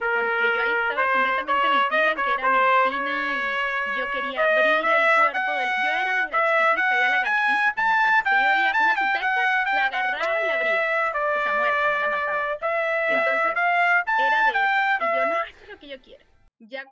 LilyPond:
\new Staff \with { instrumentName = "trumpet" } { \time 4/4 \tempo 4 = 124 ais'2 c''4 cis''4 | dis''8 cis''8 c''4 cis''2~ | cis''4 dis''4 e''4 fis''4~ | fis''4 e''4 fis''4 gis''4 |
a''4 g''4 a''8 g''8 fis''4 | g''8 fis''8 e''2 d''4~ | d''2 e''2 | f''4 a''4 g''4 e''4 | }